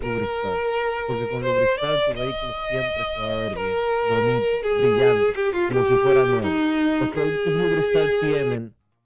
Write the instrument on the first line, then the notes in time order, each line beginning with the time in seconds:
violin
0.02 A#4
1.42 C5
1.77 D5
2.16 D#5
3.55 A#4
4.62 G#4
5.35 G4
5.53 F4
5.72 G4
6.42 D#4
7.15 G#4